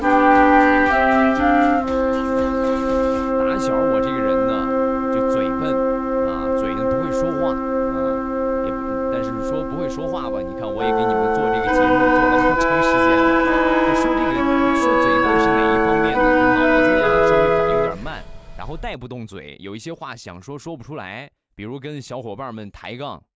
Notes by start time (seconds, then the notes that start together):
0.00 B3 D4 G4 G5
0.89 C4 E5
1.35 D4 F5
1.80 E4 C5 G5
10.76 A3 F#5
11.64 B3 D#4 B4
12.54 E4 G#5
13.44 D#4
14.33 C#4 C#5
14.79 B3
15.22 A3 F#5
16.12 B3 D#4 B4
16.60 E5
17.00 E3 G#4